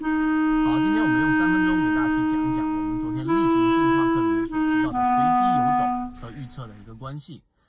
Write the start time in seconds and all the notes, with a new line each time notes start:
0.00 D#4
3.24 E4
4.48 D#4
4.89 B3